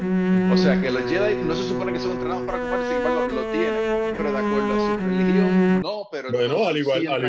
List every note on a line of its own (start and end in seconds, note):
0.00 0.83 F#3
0.83 2.48 B2
2.48 3.30 B3
3.30 4.13 A3
4.17 4.98 G#3
4.98 5.82 F#3